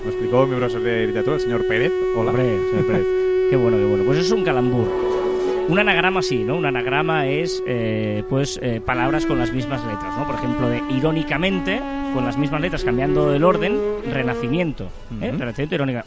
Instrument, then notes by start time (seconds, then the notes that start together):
viola
0.00 F#4
8.93 E4
9.58 D4
11.48 C#4
12.78 F#3
13.39 G#3
14.03 A#3